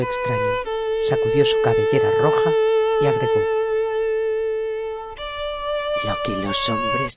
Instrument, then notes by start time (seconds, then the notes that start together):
violin
0.00 B4
0.64 A4
5.17 D5
6.45 C#5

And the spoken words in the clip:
extraño, sacudió su cabellera roja y agregó Lo que los hombres